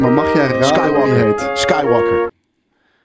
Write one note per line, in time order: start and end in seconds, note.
0.00 0.45 D#4
0.00 0.91 G4
0.00 0.45 A#4
0.00 1.36 D#5
0.45 0.91 C4
0.45 1.37 C5
0.91 1.37 G#3
0.91 1.82 G#4
1.36 1.83 C#4
1.36 1.83 C#5
1.36 1.82 F5
1.82 2.29 A#3
1.82 2.29 F4
1.82 2.28 A#4
1.82 2.29 C#5